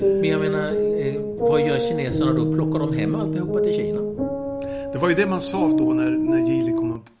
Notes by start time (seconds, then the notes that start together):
0.00 G3
0.68 G#3
1.39 A#3
2.09 D#3
3.47 G#3
4.18 C#4
5.56 D#4
6.25 E4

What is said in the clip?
Men jag menar, eh, vad gör kineserna då? Plockar de hem alltihopa till Kina? Det var ju det man sa då när, när Geely kom upp